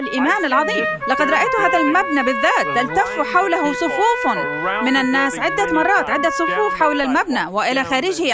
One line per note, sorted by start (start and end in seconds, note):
0.00 0.48 C#5
0.50 0.98 D#5
1.00 1.46 C#5
1.46 1.92 C5
1.92 2.87 C#5
2.89 5.39 B4
5.39 5.58 C#5
5.58 6.06 B4
6.08 6.79 C#5
6.80 7.03 B4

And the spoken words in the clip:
الإيمان العظيم. لقد رأيت هذا المبنى بالذات. تلتف حوله صفوف من الناس؟ عدة مرات عدة صفوف حول المبنى وإلى خارجه